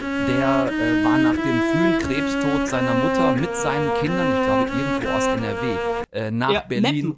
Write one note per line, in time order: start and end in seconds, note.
0.00 0.67 C#4
0.68 1.35 D#4
1.35 2.01 E4
2.01 2.69 C#4
2.70 3.37 C4
3.39 4.06 A#3
4.07 4.68 C4
4.68 5.01 C#4
5.04 5.37 C4
5.38 6.04 A#3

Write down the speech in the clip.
Der äh, war nach dem frühen Krebstod seiner Mutter mit seinen Kindern, ich glaube irgendwo aus NRW, äh, nach ja, Berlin.